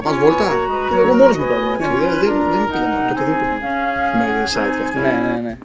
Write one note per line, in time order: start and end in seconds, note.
0.00 0.27 C#4
0.00 0.45 F4
0.00 0.67 C#5
0.00 0.46 G#5
0.28 0.47 B3
0.45 0.67 A#3
0.45 1.78 F#4
0.45 1.36 A#5
0.67 0.89 G#3
0.67 0.91 B4
0.91 1.36 F#3
0.91 1.12 C#5
1.12 1.33 A#4
1.33 1.80 B3
1.33 1.78 D#5
1.33 2.25 G#5
1.78 2.25 C#4
1.78 2.68 F4
1.78 2.01 C#5
2.04 2.25 B4
2.25 2.68 D4
2.25 3.14 A#4
2.25 2.70 A#5
2.68 3.13 D#4
2.68 3.58 D#4
2.68 3.14 F#5
3.14 3.60 C4
3.14 5.37 G#4
3.14 3.58 G#5
3.60 4.50 C#4
3.60 4.51 C#4
3.60 4.26 F5
4.26 4.49 F#5
4.50 4.94 C4
4.50 4.94 D#4
4.50 5.37 G#5
4.94 5.37 C#4
4.94 5.37 E4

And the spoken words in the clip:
πας βόλτα; Ε, Εγώ μόνος μου τώρα το μεταξύ. Δεν, δεν, δεν πήγαινα. Τότε δεν υπήρχαν με site και αυτά. Ναι, ναι, ναι.